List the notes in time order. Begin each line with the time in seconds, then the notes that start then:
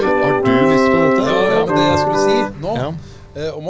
0.00 B3 D4 G4 D5
0.41 C4 E5
1.24 F#3 A4 D5
1.47 A3
1.66 D3 D4 G4 C5
1.88 F#4
2.05 G3 G4
2.12 B4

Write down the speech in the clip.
du, har du lyst på dette? ja, ja, men det jeg skulle si nå Ja. eh, om